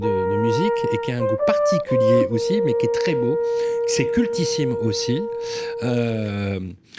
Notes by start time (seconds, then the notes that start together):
0.01 A#4
1.18 C5
1.39 D5
1.87 C5
2.30 A#4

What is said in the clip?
de, musique et qui a un goût particulier aussi, mais qui est très beau. C'est cultissime aussi. Euh,